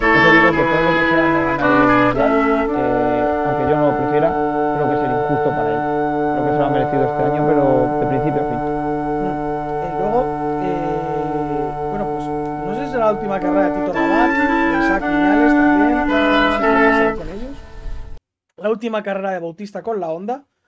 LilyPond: <<
  \new Staff \with { instrumentName = "flute" } { \time 4/4 \tempo 4 = 112 cis''4 b'2 d''4 | e''4 fis''2.~ | fis''1~ | fis''1~ |
fis''1~ | fis''1~ | fis''2 a''4. g''8 | fis''2 e''2 | }
  \new Staff \with { instrumentName = "oboe" } { \time 4/4 a'4 gis'2 fis'8 gis'8 | a'1~ | a'1~ | a'1~ |
a'1~ | a'1~ | a'1~ | a'2 b'4 a'4 | }
  \new Staff \with { instrumentName = "clarinet" } { \time 4/4 e'2. d'4 | cis'4 d'2.~ | d'1~ | d'1~ |
d'1~ | d'1~ | d'2 e'8. d'16 e'4 | d'2. cis'4 | }
  \new Staff \with { instrumentName = "bassoon" } { \time 4/4 a4 e4 e'4 b4 | a4 d'2. | d1~ | d1~ |
d1~ | d1~ | d4 d'4 cis'2 | d'2 gis4 a4 | }
>>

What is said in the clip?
Por eso digo que todo lo que sea no ganar el mundial, eh, aunque yo no lo prefiera, creo que sería injusto para él. Creo que se lo ha merecido este año, pero de principio a fin. Mm. Eh, luego, eh, bueno, pues no sé si será la última carrera de Tito Rabat, de Isaac Viñales también. O sea, no sé qué pasará con ellos. La última carrera de Bautista con la Honda